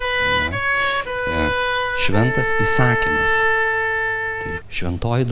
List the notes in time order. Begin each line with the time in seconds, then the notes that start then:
0.00 B4
0.51 C#5
1.05 B4
2.11 A4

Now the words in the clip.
Ne? E, šventas įsakymas. Tai šventoji